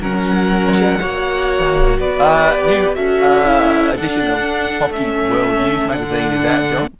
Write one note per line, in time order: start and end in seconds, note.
0.00 0.98 F#3
0.00 0.98 C#4
0.00 0.99 A#4
0.00 1.99 F#5
0.98 1.98 A#3
0.98 2.46 F#4
0.98 1.99 C#5
1.98 2.96 B3
1.98 2.95 B4
1.98 2.95 D5
2.47 2.95 G4
2.95 3.95 C#4
2.95 3.44 F#4
2.95 6.87 A4
2.95 3.93 E5
3.45 3.94 E4
3.94 4.93 D4
3.94 4.90 D4
3.94 4.92 F#5
4.90 5.88 A3
4.90 5.91 C#4
4.90 5.91 E5
5.91 6.87 D3
5.91 6.87 D4
5.91 6.87 F#5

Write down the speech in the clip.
not sure it's compliant. Just saying. Uh, new uh, edition of Hockey World News magazine is out, John.